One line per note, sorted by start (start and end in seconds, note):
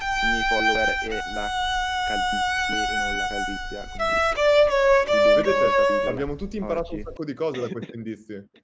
0.00 1.08 G5
1.11 3.98 F#5
3.98 4.34 E5
4.36 4.69 D5
4.69 5.05 C#5
5.07 5.43 D5
5.44 6.16 C#5